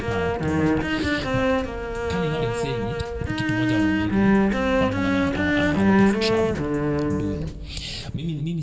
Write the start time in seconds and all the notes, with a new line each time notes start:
0.00 A#3
0.39 D#3
0.81 D#4
1.02 D4
1.23 C4
1.64 A#3
3.26 D#4
4.10 G3
4.52 C4
4.92 C#4
5.36 D4
5.75 G3
6.13 A3
6.58 D3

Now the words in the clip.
power to provide. But coming out and saying it kitu moja wanaume wengi wanakongana a, a, a lot of trouble doing. Mimi, mimi